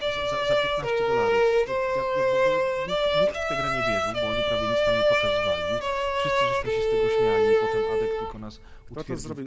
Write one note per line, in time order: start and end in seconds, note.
0.00 0.83 D5
0.83 1.66 A#4
1.67 2.87 C5
2.87 3.29 D5
3.34 4.14 E5
4.14 5.80 D5
5.81 6.64 C#5
6.65 8.31 A4